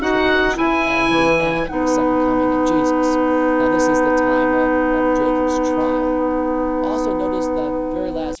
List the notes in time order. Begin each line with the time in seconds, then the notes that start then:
0.00 D#4 F#4 B4 F#5
0.54 E4 G#5
1.10 E3
1.67 B3 D#4 F#5